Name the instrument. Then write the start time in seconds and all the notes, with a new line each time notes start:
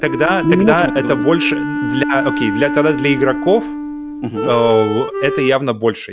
clarinet
0.00 E4
0.73 D4
4.33 A4
5.11 G4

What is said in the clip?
тогда, Мы тогда это это больше для, окей, для, тогда для игроков э, это явно больше.